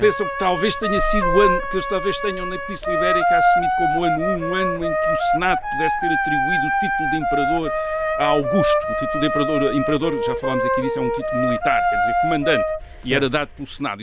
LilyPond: \new Staff \with { instrumentName = "flute" } { \time 4/4 \tempo 4 = 150 cis''2 dis''4 c''4 | cis''2. dis''4 | f''4 fis''4 f''8 dis''8 cis''4 | dis''4 f''8 fis''8 gis''4 g''4~ |
g''2 f''4 dis''4~ | dis''4 d''4 dis''2~ | dis''4 ais'4 c''4 ais'4 | dis''4 f''2 dis''4 | }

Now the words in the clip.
pensam que talvez tenha sido o ano que eles talvez tenham na Península Ibérica assumido como ano 1, um ano em que o Senado pudesse ter atribuído o título de imperador a Augusto. O título de imperador, imperador já falámos aqui disso, é um título militar, quer dizer, comandante, e era dado pelo Senado.